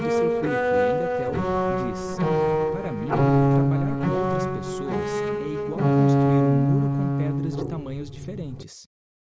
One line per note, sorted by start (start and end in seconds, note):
0.00 0.45 A#3
0.45 1.34 B3
1.36 2.21 F#3
2.21 3.11 D#3
3.15 4.03 C#3
4.03 4.92 F#3
4.92 5.79 G#3
5.79 7.58 C#3